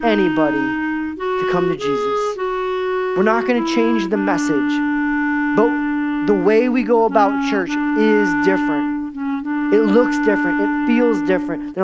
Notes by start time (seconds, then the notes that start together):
0.00 D#4
1.16 F#4
1.78 G#4
2.35 F#4
3.53 E4
4.10 D4
7.06 C#4
7.65 D4
9.12 C#4
9.41 D4